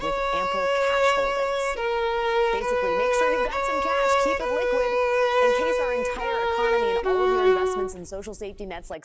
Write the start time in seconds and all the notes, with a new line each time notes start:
0.00 C#5
1.76 A#4
2.61 B4
3.51 C#5
4.40 B4
6.18 A#4
7.03 F#4